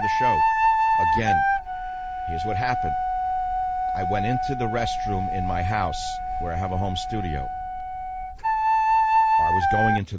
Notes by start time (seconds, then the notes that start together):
0.00 A5
1.24 G5
1.58 F#5
8.42 A5
9.60 G5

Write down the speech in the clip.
the show. Again, here's what happened. I went into the restroom in my house where I have a home studio. I was going into